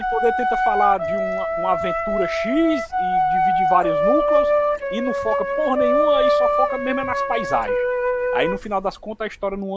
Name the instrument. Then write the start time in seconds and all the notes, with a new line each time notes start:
flute
0.00 F#5
0.97 E5
2.89 F#5
3.82 D5
4.80 C#5
5.74 D5
6.68 C#5
7.65 B4